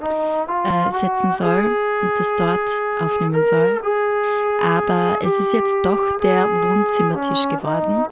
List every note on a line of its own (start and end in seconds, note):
0.00 0.47 D#4
0.47 0.92 F4
0.92 1.40 F#4
1.41 3.31 G#4
3.32 3.80 A#4
3.83 5.23 G#4
5.23 6.18 G4
6.19 7.14 G#4
7.14 7.61 C#4
7.62 8.10 D#4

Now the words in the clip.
äh, setzen soll und das dort aufnehmen soll, aber es ist jetzt doch der Wohnzimmertisch geworden.